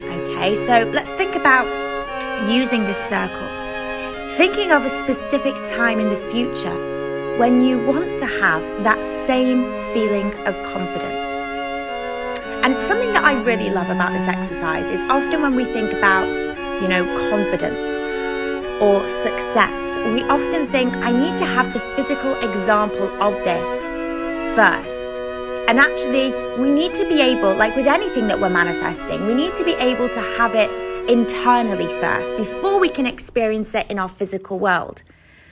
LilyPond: <<
  \new Staff \with { instrumentName = "violin" } { \time 4/4 \tempo 4 = 58 cis''4 f''4 g''4 gis''4 | f''4 dis''4 cis''2 | dis''2 f''2 | fis''4 a''4 gis''4 fis''4 |
gis''4 fis''4 gis''2 | fis''2 dis''4 e''4 | dis''2 gis''4 fis''4 | e''2 dis''2 | }
  \new Staff \with { instrumentName = "violin" } { \time 4/4 gis'4 cis''2 dis''4~ | dis''8 cis''4 c''8 gis'2~ | gis'4 c''4 cis''2~ | cis''2~ cis''8. b'16 a'4 |
cis''8 b'8 a'4 d''4 cis''8 b'8 | ais'4 cis''4 b'4. ais'8 | b'1 | cis''2 b'2 | }
  \new Staff \with { instrumentName = "viola" } { \time 4/4 f'4 gis'4 ais'4 gis'4~ | gis'4. fis'8 f'2 | dis'4 gis'2. | cis'4 fis'4 f'4 fis'4 |
f'4 fis'2 f'4 | cis'4 fis'2 e'4 | fis'2 e'4 fis'4 | gis'4 fis'2. | }
  \new Staff \with { instrumentName = "cello" } { \time 4/4 cis4 cis'4 c'8 ais8 c'4 | cis'4 gis4 cis2 | c'4 gis4 cis'4. b8 | a8 gis8 fis4 cis'4 d'4 |
cis'8. d'8. cis'8 b4 cis'4 | fis4 ais4 b4 cis'4 | b2 e'4 dis'4 | cis'8 b8 ais4 b2 | }
>>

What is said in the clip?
Okay, so let's think about using this circle. Thinking of a specific time in the future when you want to have that same feeling of confidence. And something that I really love about this exercise is often when we think about, you know, confidence or success, we often think, I need to have the physical example of this first. And actually, we need to be able, like with anything that we're manifesting, we need to be able to have it internally first before we can experience it in our physical world.